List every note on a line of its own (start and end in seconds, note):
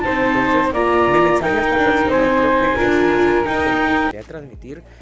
0.00 0.72 C4
0.00 0.72 D#4
0.00 0.72 C5
0.00 0.68 A5
0.72 1.41 A#3
0.72 1.43 F4
0.72 1.41 D5
0.72 1.41 A#5
1.41 1.75 D#4
1.41 2.77 D#4
1.41 2.09 A#4
1.41 2.10 G5
1.77 2.06 D4
2.06 2.74 C4
2.06 2.75 C5
2.06 3.45 G#5
2.75 3.45 D4
2.75 3.44 F4
2.75 4.11 A#4
3.44 4.11 D#4
3.44 4.11 G5